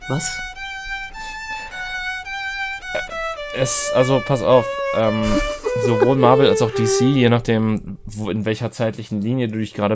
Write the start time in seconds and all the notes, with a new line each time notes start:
0.00 F#5
0.55 G5
1.14 A5
1.71 F#5
2.24 G5
2.81 F#5
3.09 E5
3.36 D5
4.49 C#5
5.02 D5
5.64 B4
6.16 A4
6.71 G4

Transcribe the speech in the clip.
Was? Äh, es, also pass auf, ähm, sowohl Marvel als auch DC, je nachdem, wo, in welcher zeitlichen Linie du dich gerade